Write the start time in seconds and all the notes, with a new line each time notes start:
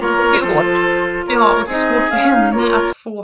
0.00 A#3 F4 A#4 C#5
0.41 F3 A4 C5
1.26 A#3 A#4 C#5
1.65 C4 D#4 G#4 D#5
2.10 C#4 F5
2.31 D#4
2.51 A#3 F4 A#4 C#5